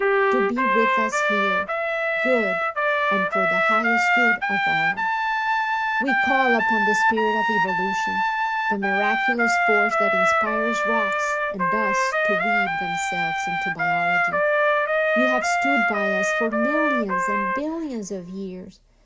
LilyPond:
\new Staff \with { instrumentName = "trumpet" } { \time 4/4 \tempo 4 = 109 g'4 c''4 d''4 e''4~ | e''4 d''4 e''4 f''4 | g''4 a''2 g''4 | a''4 ais''4 a''2 |
g''4 f''4 e''4 d''4~ | d''4 c''4 dis''8 f''8 g''4~ | g''4 f''4 d''4 dis''4 | f''4 dis''4 d''4 c''4 | }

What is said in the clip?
to be with us here, good and for the highest good of all. We call upon the Spirit of evolution, the miraculous force that inspires rocks and dust to weave themselves into biology. You have stood by us for millions and billions of years.